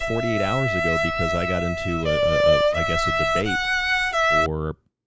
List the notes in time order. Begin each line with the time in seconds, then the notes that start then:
0.00 E5
2.05 D5
2.74 E5
3.45 F#5
4.13 E5